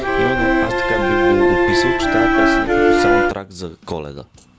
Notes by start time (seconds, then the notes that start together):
0.00 E4 G4 C5 G5
0.36 C4 E4
0.66 F4 A5
1.00 G5
1.38 A5
1.69 E4
1.98 D4 E4 E5 G5
2.32 C#4
2.65 D4 F4 A4 F5
2.96 B4